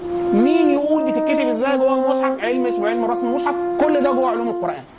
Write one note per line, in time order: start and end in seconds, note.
0.00 0.79 F4
0.79 1.59 D#4
1.59 2.39 C4
2.41 4.80 F4